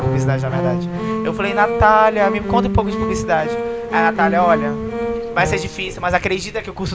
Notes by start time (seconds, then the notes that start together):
0.00 C3
0.50 F3
0.97 A3
1.44 A#3
2.19 A3
2.42 G3
2.89 A3
3.40 A#3
3.90 A3
4.15 G3
4.40 A3
4.89 A#3
5.37 D#3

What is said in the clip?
publicidade, na verdade. Eu falei, Natália, me conta um pouco de publicidade. A Natália, olha, vai ser difícil, mas acredita que o curso